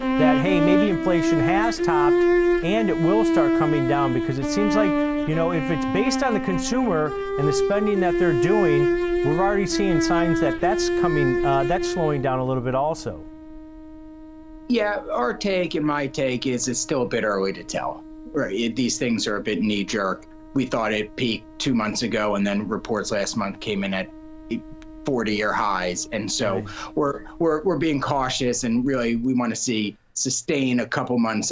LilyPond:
\new Staff \with { instrumentName = "viola" } { \time 4/4 \tempo 4 = 68 c'8 d'8 e'4 f'4 e'4~ | e'4 d'4 c'2 | g'4 f'2 e'4 | f'2 dis'2~ |
dis'1~ | dis'1~ | dis'1~ | dis'1 | }